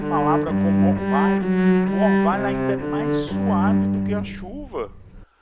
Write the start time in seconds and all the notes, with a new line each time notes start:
0.00 D3
0.50 G2
0.96 G3
1.41 F#3
1.87 G3
2.32 C3
2.80 D3
3.30 G2